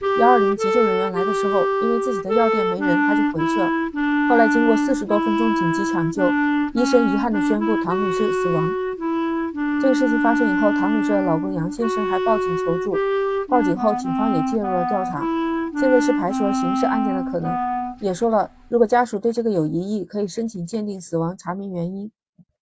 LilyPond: \new Staff \with { instrumentName = "clarinet" } { \time 4/4 \tempo 4 = 107 g'4 a'4 g'2 | a'4 d'4 e'4 d'4~ | d'4 e'2 d'4 | cis'4 d'8 e'8 fis'2 |
e'4 d'2.~ | d'4 fis'2 g'4 | d'8 b8 c'4 b4 e'4 | d'4 c'2 b4 | }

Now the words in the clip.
幺二零急救人员来的时候，因为自己的药店没人，他就回去了。后来经过四十多分钟紧急抢救，医生遗憾地宣布唐女士死亡。这个事情发生以后，唐女士的老公杨先生还报警求助。报警后，警方也介入了调查，现在是排除了刑事案件的可能，也说了如果家属对这个有疑义，可以申请鉴定死亡，查明原因。